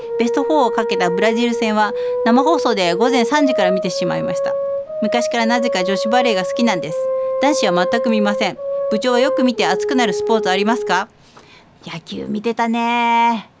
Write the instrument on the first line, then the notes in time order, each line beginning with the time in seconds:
horn
0.00 A#4
1.79 B4
2.82 A#4
3.33 D#5
3.83 C#5
4.86 D#5
5.37 C#5
6.87 C5
8.55 C#5
9.03 C5
9.53 G#4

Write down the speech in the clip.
ベスト4をかけたブラジル戦は生放送で午前3時から見てしまいました。昔からなぜか女子バレーが好きなんです。男子は全く見ません。部長はよく見て熱くなるスポーツありますか？野球見てたね。